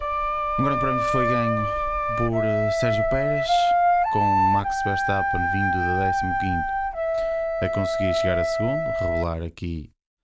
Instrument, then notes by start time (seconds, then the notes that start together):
flute
0.00 D5
2.31 E5
3.46 F5
4.04 A5
4.63 G5
6.93 E5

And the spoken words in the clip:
Um Grande Prémio foi ganho por uh, Sérgio Pérez, com Max Verstappen vindo da 15 a conseguir chegar a segundo, revelar aqui